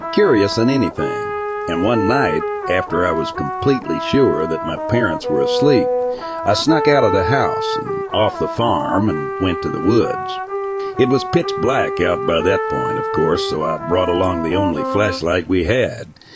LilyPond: \new Staff \with { instrumentName = "trombone" } { \time 4/4 \tempo 4 = 126 e'2 gis'2 | a'4 gis'8 fis'8 e'4 fis'4 | e'2 dis'4 b4~ | b4 e'4 a'2~ |
a'8 g'8 fis'8 e'8 d'4 g'4~ | g'4 fis'4 g'4 fis'4 | g'2 a'2 | g'8 f'8 e'4. d'8 c'4 | }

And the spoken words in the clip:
curious than anything. And one night, after I was completely sure that my parents were asleep, I snuck out of the house and off the farm and went to the woods. It was pitch black out by that point, of course, so I brought along the only flashlight we had,